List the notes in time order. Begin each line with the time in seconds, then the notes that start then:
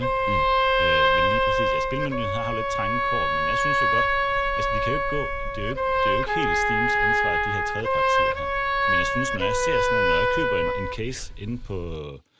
0.00 C5
2.10 C#5
5.75 C5
6.27 G#4
7.83 C5
8.35 C#5
9.39 B4